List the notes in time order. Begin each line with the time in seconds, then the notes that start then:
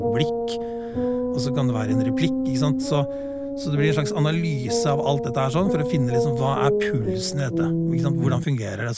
0.00 A#3
0.94 B3
1.87 C4
2.81 C#4
3.75 G#3
4.66 A#3
5.65 B3
6.09 A#3
6.54 G#3
7.04 F#3
7.50 E3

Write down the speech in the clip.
et blikk, og så kan det være en replikk. ikke sant? Så, så det blir en slags analyse av alt dette her sånn, for å finne liksom, hva er pulsen i dette. ikke sant? Hvordan fungerer det?